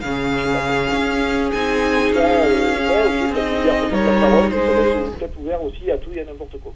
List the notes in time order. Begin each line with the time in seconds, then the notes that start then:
0.00 C#3 C#4 G#4 F5
0.92 C#4
1.51 C4 D#4 G#5
2.11 C#4 F5
2.74 C#4
3.29 C4 D#4 D#5
3.90 G3 A#4 C#5
4.50 G#3 G#4 C5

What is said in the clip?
Je sais pas quoi, c'est... Je trouve ça... euh, ouais, ok, ça libère peut-être la parole, mais ça laisse peut-être ouvert aussi à tout et à n'importe quoi.